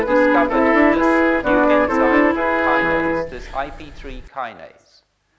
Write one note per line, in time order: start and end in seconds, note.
0.00 0.50 B3
0.00 0.48 G#4
0.00 0.46 B4
0.06 0.49 D4
0.48 0.73 C4
0.48 1.41 E4
0.48 0.95 A4
0.55 0.95 E5
0.73 0.96 D4
0.95 1.42 E4
0.95 1.43 G#4
0.95 1.41 B4
1.41 1.89 B3
1.41 1.87 D4
1.41 1.66 F#4
1.41 1.88 D5
1.68 1.88 G#4
1.87 2.10 C4
1.87 3.26 E4
1.87 2.34 A4
1.87 2.34 C5
2.10 2.33 D4
2.35 2.81 E4
2.35 3.27 G#4
2.35 3.27 B4
2.81 3.27 E3